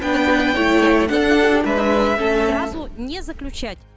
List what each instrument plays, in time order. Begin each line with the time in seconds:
0.00 cello B3, viola D4, violin B4 G5
0.54 cello A3, viola E4, violin C#5
1.07 viola D4, cello D4, violin A4 F#5
1.64 cello G#3, violin B4 E5
2.16 cello A3, viola C#4, violin A4